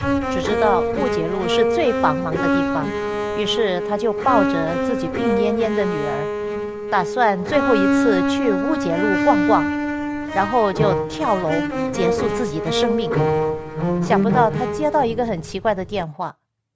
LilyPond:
\new Staff \with { instrumentName = "double bass" } { \time 4/4 \tempo 4 = 128 cis'8 c'8 ais4 gis4 ais4 | c'4 cis'4 gis2~ | gis4 cis'4 c'4 ais4 | gis1 |
cis'2. d'4~ | d'2 dis'4 dis4 | dis'8 d'8 c'8 ais8 gis4 ais4 | dis4. f8 g8 dis8 gis4 | }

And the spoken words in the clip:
只知道乌节路是最繁忙的地方，于是他就抱着自己病恹恹的女儿，打算最后一次去乌节路逛逛，然后就跳楼结束自己的生命。想不到他接到一个很奇怪的电话，